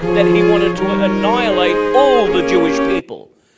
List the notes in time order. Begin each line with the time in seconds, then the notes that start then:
0.00 F3 F4 G#4 C#5
0.74 G3 D#4 A#4
1.50 G#3 G#4 C5
2.27 A#3 C#4 C#5
2.65 G4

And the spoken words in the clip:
that he wanted to annihilate all the Jewish people.